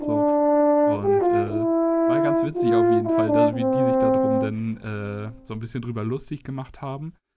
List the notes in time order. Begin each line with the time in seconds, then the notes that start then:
0.00 D4
1.02 G4
1.21 F4
1.50 E4
2.54 F4
3.04 E4
3.27 D4
3.52 C4